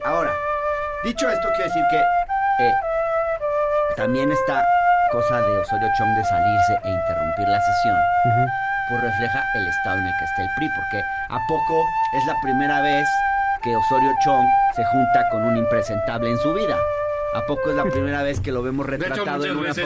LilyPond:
\new Staff \with { instrumentName = "flute" } { \time 4/4 \tempo 4 = 106 d''2 e''4 f''4 | g''4 e''4 d''4 c''4 | f''4 d''4 g''4 f''4 | e''4 f''2 g''4~ |
g''1 | a''2 g''2 | a''4 g''4 f''4 e''8 d''8 | e''8 d''2~ d''8 c''4 | }